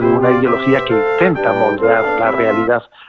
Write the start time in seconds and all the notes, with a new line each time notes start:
0.00 C3 E4 G4 C5
0.21 F4 D5
0.43 C4 G4 C5 E5
0.69 B3
0.88 A3 A4 F5
1.34 G3 D4 B4 G5
1.76 A3 C4 A4 F5
2.03 B3 D4
2.22 C4 E4 G4 E5
2.44 F4 A4